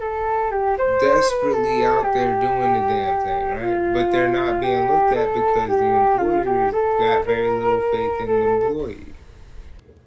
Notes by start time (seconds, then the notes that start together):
0.00 A4
0.51 G4
0.78 C5
1.29 B4
1.53 A4
2.03 G4
3.60 F4
4.62 G4
5.15 A4
5.68 G4
6.17 F4
6.45 G4
6.72 A4
7.25 A#4
8.26 A4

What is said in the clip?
desperately out there doing the damn thing, right? But they're not being looked at because the employers got very little faith in the employee.